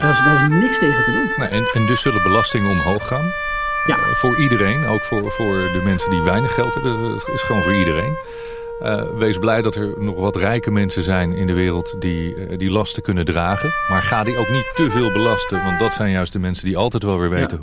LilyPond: \new Staff \with { instrumentName = "oboe" } { \time 4/4 \tempo 4 = 120 g'4 a'2 b'8 cis''8 | d''4 cis''4 d''2~ | d''2~ d''8 c''4. | ais'2~ ais'8 c''4.~ |
c''8 ais'2.~ ais'8~ | ais'1~ | ais'2. d''4~ | d''8 c''4 b'16 a'16 b'4 g'4 | }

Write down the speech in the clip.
Daar, is, daar is niks tegen te doen. Nou, en, en dus zullen belastingen omhoog gaan? Ja. Uh, voor iedereen, ook voor, voor de mensen die weinig geld hebben. Het is gewoon voor iedereen. Uh, wees blij dat er nog wat rijke mensen zijn in de wereld die uh, die lasten kunnen dragen. Maar ga die ook niet te veel belasten. Want dat zijn juist de mensen die altijd wel weer weten ja.